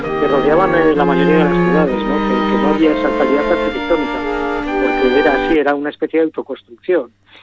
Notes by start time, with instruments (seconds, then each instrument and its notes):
0.00 cello D#3, viola A#3, saxophone G4, oboe D#5
0.50 oboe C#5
0.93 cello F3, viola F4, saxophone G#4, oboe C5
1.42 oboe C#5
1.86 cello G3, viola D#4, saxophone A#4, oboe D#5
2.80 cello A3, saxophone C5, oboe F5
3.71 cello A#3, viola D4, saxophone A#4
4.17 saxophone G#4
4.64 cello B3, saxophone G4, oboe G5